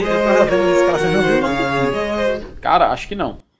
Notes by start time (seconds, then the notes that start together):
0.00 G#3 G#4 C5 D#5
0.25 F#4
0.48 A#3 F4 A#4 C#5
0.93 D#3 F#4 F#5
1.21 C5
1.41 C#3 G#4 C#5 F5
1.93 G#3 D#5
2.16 C5
2.25 F#4